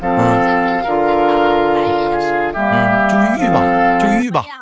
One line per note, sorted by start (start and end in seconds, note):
0.00 0.85 F3
0.00 0.85 C4
0.00 0.83 A4
0.00 2.53 F5
0.83 2.54 D3
0.83 2.55 F4
0.83 2.10 A#4
2.12 2.53 G#4
2.53 3.37 G3
2.53 3.39 A#3
2.53 3.37 G4
2.53 3.36 E5
3.36 4.21 F3
3.36 4.23 C4
3.36 4.23 A4
3.36 4.21 F5